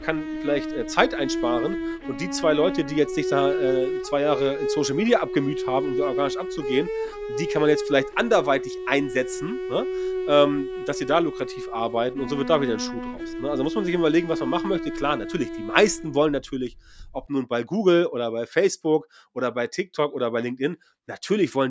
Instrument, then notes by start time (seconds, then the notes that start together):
viola
0.00 D#4
0.98 E4
2.02 C#4
3.02 F#4
4.03 G#4
5.07 F#4
6.59 G#4
6.83 A4
7.10 G#4
8.13 F#4
12.16 B3
13.18 E4